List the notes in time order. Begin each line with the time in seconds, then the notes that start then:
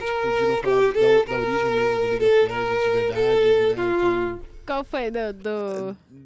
0.00 A#4
0.64 G4
0.94 A4
1.26 A#4
2.19 A4
2.49 A#4
3.14 A4
3.76 F4